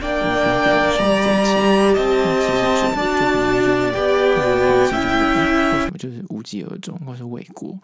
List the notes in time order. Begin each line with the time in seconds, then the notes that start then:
0.00 A#3 D4 D5 G5
0.97 G3 G4 A#5
1.93 C4 D#5 A5
2.94 D4 F#4 D5
3.92 B3 G4 G5
4.42 F#4
4.90 C#4 E4 E5